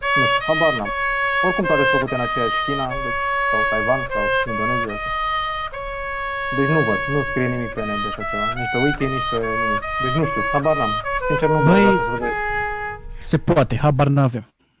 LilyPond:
\new Staff \with { instrumentName = "oboe" } { \time 4/4 \tempo 4 = 147 cis''4 dis''4 cis''2 | c''4 dis''2 cis''4~ | cis''2 c''4 cis''4 | dis''2 cis''2~ |
cis''2. dis''4 | e''4 fis''4 dis''4 cis''4 | dis''4 cis''4 dis''4 cis''8 b'8 | ais'2 gis'2 | }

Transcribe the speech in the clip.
Nu știu, habar n-am. Oricum toate sunt făcute în aceeași China, deci, sau Taiwan, sau Indonezia. Sau. Deci nu văd, nu scrie nimic pe net de așa ceva, nici pe wiki, nici pe nimic. Deci nu știu, habar n-am. Sincer nu Băi- pot să văd. Se poate, habar n-avem.